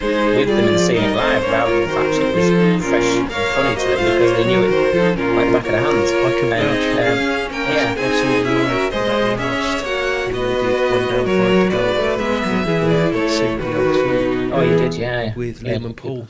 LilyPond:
<<
  \new Staff \with { instrumentName = "violin" } { \time 4/4 \tempo 4 = 128 c''4 d''4 dis''4 cis''4 | c''2 ais'4 f''4 | dis''8 f''8 cis''4 c''4 ais'4 | cis''2 dis''4 f''4 |
g''4 gis''4 e''4 dis''4 | e''4 fis''4 dis''2 | cis''4 d''4 e''4. d''8 | cis''4 b'2 gis'4 | }
  \new Staff \with { instrumentName = "violin" } { \time 4/4 gis'2 ais'8 c''4 ais'8~ | ais'4 a'4 f'4 cis''4 | c''4. ais'4 a'8 f'4 | ais'2 gis'2 |
ais'4 gis'4. ais'8 c''4 | cis''2 b'2 | ais'4 b'2 gis'4 | a'4 fis'2 e'4 | }
  \new Staff \with { instrumentName = "viola" } { \time 4/4 dis'4 f'4 dis'8 c'8 cis'8 f'8 | fis'8 c'8 f'8 dis'8 cis'4 ais'8 gis'8 | fis'8 f'4 fis'4 f'16 dis'16 cis'4 | f'2 dis'4 cis'4~ |
cis'4 dis'4 e'8 fis'8 gis'4~ | gis'4 fis'2.~ | fis'2 b4 e'4~ | e'4 fis'4 dis'4 b4 | }
  \new Staff \with { instrumentName = "cello" } { \time 4/4 gis4 g8 f8 g8 a8 ais4 | dis4 f4 ais,4 ais4~ | ais8 a8 ais8 fis8 dis8 f8 ais,4 | ais2 c'4 cis'4 |
ais4 c'4 cis'4 gis4 | cis'4 ais4 b2 | fis4 b8 a8 gis8 fis8 e4 | a4 dis4 b,4 e4 | }
>>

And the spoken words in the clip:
with them and seeing it live rather than the fact it was fresh and funny to them because they knew it like the back of their hands. I can vouch for um, that. I, yeah. I saw them live at that last thing they did, one down, five to go, or whatever it was called. Went went to see them at the O2. Oh, you did, yeah. With yeah, Liam and Paul,